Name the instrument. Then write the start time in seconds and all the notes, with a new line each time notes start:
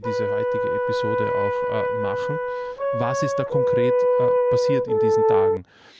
horn
0.02 B4
2.77 C#5
3.50 B4
4.87 A4